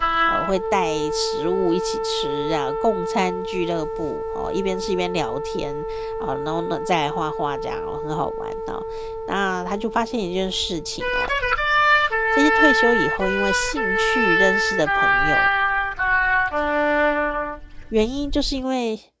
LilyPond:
\new Staff \with { instrumentName = "oboe" } { \time 4/4 \tempo 4 = 109 e'4 a'2.~ | a'1~ | a'1~ | a'1~ |
a'1 | b'8 cis''16 b'16 d''4 a'2 | b'4 a'2 g'4~ | g'4 fis'4 d'2 | }